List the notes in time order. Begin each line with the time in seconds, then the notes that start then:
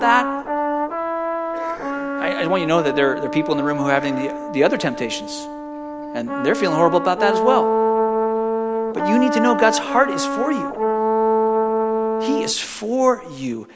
0.00 C#4
0.46 D4
0.90 E4
1.80 C#4
2.70 D4
6.26 C#4
7.15 A3
8.98 D4
9.84 C#4
10.74 A3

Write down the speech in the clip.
that. I, I, want you to know that there, there are people in the room who are having the, the other temptations, and they're feeling horrible about that as well. But you need to know God's heart is for you. He is for you.